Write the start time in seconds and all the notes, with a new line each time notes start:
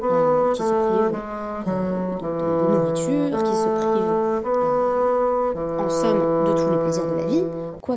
0.00 B3
0.58 A3
1.11 G#3
1.64 F#3
2.20 E3
3.31 A3
4.42 B3
5.54 E3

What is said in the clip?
euh, qui se privent euh, de, de, nourriture, qui se privent euh, en somme de tous les plaisirs de la vie, quoi